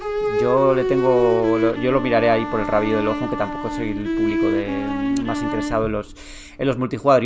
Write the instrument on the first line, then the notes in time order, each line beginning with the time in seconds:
viola
0.00 G#4
0.56 F#4
1.43 E4
1.74 D4
4.05 E4
4.66 C#4
5.25 D4